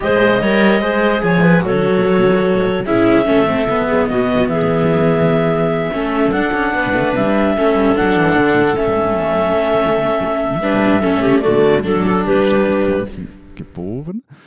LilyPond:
<<
  \new Staff \with { instrumentName = "clarinet" } { \time 4/4 \tempo 4 = 147 dis''2. gis''4 | cis''2. e''4~ | e''2 dis''4 e''4~ | e''2.~ e''8 fis''8~ |
fis''4. e''2 fis''8~ | fis''4. e''2~ e''8~ | e''1 | d''4 a'4 b'2 | }
  \new Staff \with { instrumentName = "clarinet" } { \time 4/4 c''4 cis''4 c''4 cis''8 b'8 | a'2. gis'4 | a'4. gis'8 fis'4 gis'4~ | gis'2~ gis'8 a'4.~ |
a'8 b'2 a'4.~ | a'1~ | a'2 b'4 a'8 g'8 | fis'4 a'4 g'2 | }
  \new Staff \with { instrumentName = "viola" } { \time 4/4 gis'4 ais'4 gis'2 | fis'2. e'4 | cis'8 c'8 b2.~ | b2~ b8 cis'4 d'8~ |
d'2~ d'8 cis'4 d'8~ | d'4. cis'2~ cis'8~ | cis'2 d'4 cis'4 | a4 d'2. | }
  \new Staff \with { instrumentName = "cello" } { \time 4/4 gis4 g4 gis4 f4 | fis2. cis'4 | a4 b4 b,4 e4~ | e2~ e8 a4 d'8 |
cis'8 b8 a8 g4 a8 g8 fis8 | e8 d4 a2~ a8~ | a2 g4 a4 | d4 fis4 g2 | }
>>